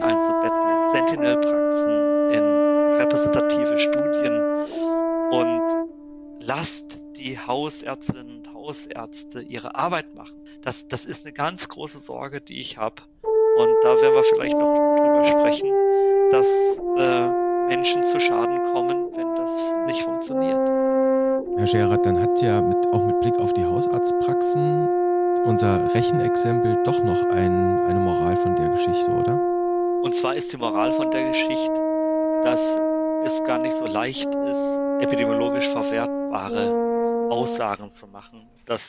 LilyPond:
\new Staff \with { instrumentName = "horn" } { \time 4/4 \tempo 4 = 51 e'4 d'2. | e'4 d'2.~ | d'2.~ d'16 a'8.~ | a'16 d'4 g'4 f'4.~ f'16~ |
f'16 e'4 c'4 f'4.~ f'16~ | f'1~ | f'2 dis'2~ | dis'4 cis'2 ais4 | }